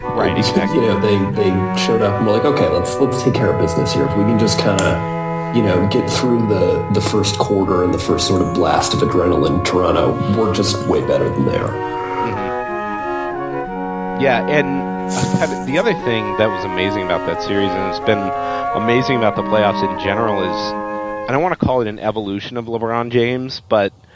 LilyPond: <<
  \new Staff \with { instrumentName = "flute" } { \time 4/4 \tempo 4 = 90 b'2 cis''4 d''4~ | d''4 e''2.~ | e''4. gis''2~ gis''8~ | gis''1~ |
gis''4. ais''4 gis''4. | fis''2.~ fis''8 gis''8 | ais''2 gis''4 f''4~ | f''4 ais''4 gis''2 | }
  \new Staff \with { instrumentName = "saxophone" } { \time 4/4 fis'4 b'4 ais'4 b'4~ | b'1~ | b'2.~ b'8 cis''8~ | cis''1~ |
cis''8 b'4 ais'4 dis''4. | cis''16 b'16 ais'2. b'8 | cis''4 dis''2 cis''4~ | cis''2 c''2 | }
  \new Staff \with { instrumentName = "saxophone" } { \time 4/4 d'2 fis'2~ | fis'4 gis'2.~ | gis'1 | f'1~ |
f'4. fis'4. f'16 dis'16 f'8~ | f'8 cis'2.~ cis'8 | fis'2 gis'2 | ais'4 dis'2. | }
  \new Staff \with { instrumentName = "cello" } { \time 4/4 b4 g4 fis4 b4 | b,4 e2.~ | e2.~ e8 cis8~ | cis2~ cis8 cis'4.~ |
cis'8 d'8 ais8 dis'8 cis'8 b8 gis8 cis'8 | cis8 fis2.~ fis8 | fis'8 f'8 dis'8 cis'8 c'4 cis'8 c'8 | ais8 gis8 g4 gis2 | }
>>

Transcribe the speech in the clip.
Right, exactly. You know, they they showed up and were like, okay, let's let's take care of business here. If we can just kind of, you know, get through the the first quarter and the first sort of blast of adrenaline, Toronto were just way better than they are. Mm-hmm. Yeah, and kind of- the other thing that was amazing about that series, and it's been amazing about the playoffs in general, is I don't want to call it an evolution of LeBron James, but